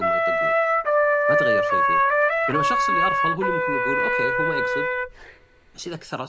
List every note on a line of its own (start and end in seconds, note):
0.00 0.85 E5
0.85 1.69 D5
1.69 2.10 C#5
2.10 2.29 D5
2.29 2.50 E5
2.52 3.37 C#5
3.41 5.10 B4